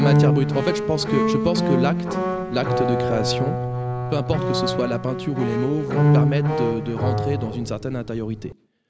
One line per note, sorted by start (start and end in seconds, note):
0.00 0.53 D3
0.54 1.06 G#3
1.07 1.56 A3
1.56 2.08 F3
2.13 2.65 F#3
2.66 4.34 B2
4.34 5.39 F#3
5.39 5.92 G#3
5.94 6.46 D3
6.46 6.99 D#3
6.99 7.52 G#2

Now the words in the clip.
matière brute. En fait, je pense que, je pense que l'acte, l'acte de création, peu importe que ce soit la peinture ou les mots, vous permettent de, de rentrer dans une certaine intériorité.